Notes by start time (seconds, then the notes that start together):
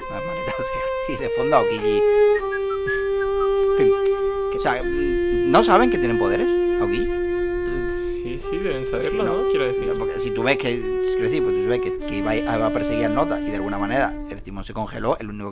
0.00 C5
1.19 A#4
1.78 G#4
2.39 G4
4.79 F4
8.42 G4
10.80 F#4
11.98 D4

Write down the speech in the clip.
Las manetas sea. Y de fondo a Okiji. En fin. ¿Qué O sea, mm, ¿no saben que tienen poderes? Aokiji. Mm, Sí, sí, deben saberlo, no, ¿no? Quiero decir. No, porque si tú ves que, que sí, pues tú ves que, que iba, a, iba a perseguir a Nota y de alguna manera el timón se congeló, el único